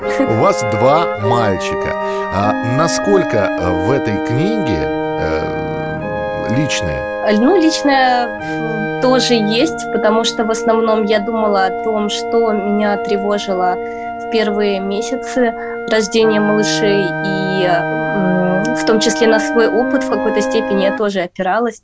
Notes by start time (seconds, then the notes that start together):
0.00 G#3 G#4 C5 F5
1.18 G3 G4 D5 A#5
1.78 D#5
2.41 C4 D#4 G#5
3.03 D4
3.58 D#4 A#4 G5
4.80 D#3
6.00 G#3 C5 G#5
8.39 D#3 A#4 G5
9.59 A#3 D4 F5
16.20 D#3 D#4 G5
18.62 D#4
19.20 D4
19.78 C4 C5
20.09 G#5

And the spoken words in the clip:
да. У вас два мальчика. А насколько в этой книге э, личное? Ну, личное тоже есть, потому что в основном я думала о том, что меня тревожило в первые месяцы рождения малышей, и в том числе на свой опыт в какой-то степени я тоже опиралась,